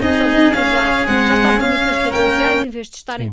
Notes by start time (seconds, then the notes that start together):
0.00 C4 D#4 G#4 D#5
0.53 C#4 F5
1.06 G#3 C4 F#5
1.59 C#4 F5
2.09 A#3 A#4 G5